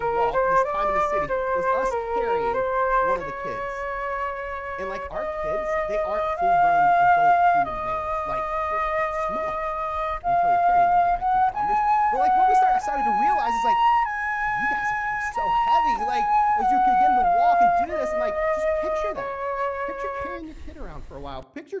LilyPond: \new Staff \with { instrumentName = "flute" } { \time 4/4 \tempo 4 = 94 ais'8 c''8 d''4 c''4 ais'4 | c''4 cis''2. | dis''2 f''2 | dis''1 |
f''4. fis''8 gis''4 fis''4 | gis''4 ais''4 gis''2 | ais''4 gis''4 fis''4 f''4 | dis''2 cis''2 | }